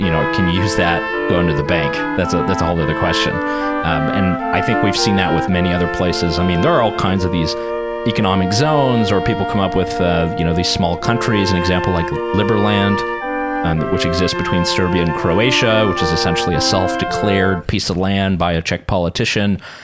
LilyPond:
<<
  \new Staff \with { instrumentName = "flute" } { \time 4/4 \tempo 4 = 109 b'4 c''4 b'2 | a'4 c''4 d''4 e''4 | f''4 g''4 f''2~ | f''4 d''2 f''4~ |
f''1~ | f''8 a''4. ais''2 | g''4 e''4 a''2~ | a''4 g''4. f''4. | }
  \new Staff \with { instrumentName = "oboe" } { \time 4/4 gis'4 a'2 gis'4 | e'4 a'4. g'4. | a'4 ais'4 a'4 c''4~ | c''4 ais'2.~ |
ais'1 | c''2 d''2~ | d''4 c''2. | d''2 c''2 | }
  \new Staff \with { instrumentName = "clarinet" } { \time 4/4 e'2 f'4 e'8 d'8 | c'4 e'4 d'4 c'4~ | c'8 f'4 e'8 f'2~ | f'2. d'4~ |
d'1 | f'1 | d'4 g'4 f'2~ | f'2 e'4 a'4 | }
  \new Staff \with { instrumentName = "bassoon" } { \time 4/4 e4 a4 d4 e4 | a,4 a4 b4 c'4 | a8 d'8 ais8 c'8 f4 a4~ | a4 ais2.~ |
ais1 | a4 f4 ais2 | b4 c'4 f4 f'8 e'8 | d'8 c'8 ais4 c'4 f4 | }
>>